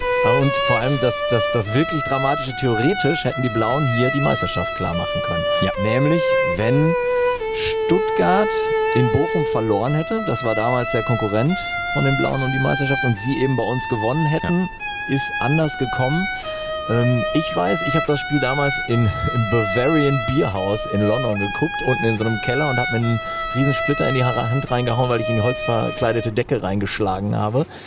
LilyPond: \new Staff \with { instrumentName = "violin" } { \time 4/4 \tempo 4 = 73 b'8 cis''8 d''4 e''4 fis''4 | e''2 d''4 c''4 | b'4 a'2. | e''2 f''4 g''4 |
a''2 gis''4 fis''4 | dis''4. e''8 fis''4 e''4~ | e''4 dis''4 gis''4 fis''4 | e''2 dis''2 | }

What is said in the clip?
Und vor allem das, das, das wirklich dramatische, theoretisch hätten die Blauen hier die Meisterschaft klar machen können. Ja. Nämlich, wenn Stuttgart in Bochum verloren hätte, das war damals der Konkurrent von den Blauen um die Meisterschaft und sie eben bei uns gewonnen hätten, ja. ist anders gekommen. Ähm, ich weiß, ich habe das Spiel damals in, im Bavarian Bierhaus in London geguckt, unten in so einem Keller und habe mir einen riesen Splitter in die Hand reingehauen, weil ich in die holzverkleidete Decke reingeschlagen habe.